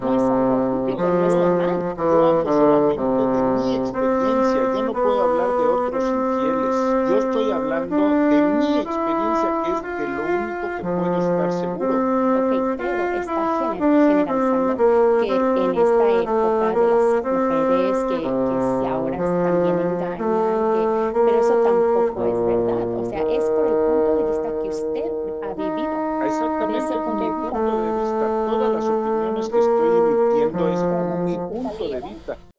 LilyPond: \new Staff \with { instrumentName = "bassoon" } { \time 4/4 \tempo 4 = 61 c4 f4 e8 d8 c4 | c'4 b4 c'2 | d'4 e'4 f'4 f4 | c'4 f'8 e'8 d'8 c'8 ais8 c'8 |
ais8 a8 ais8 c'4 c4 f8~ | f8 a4 ais4 ais,4 dis8~ | dis2 dis'2 | a2 ais4 f4 | }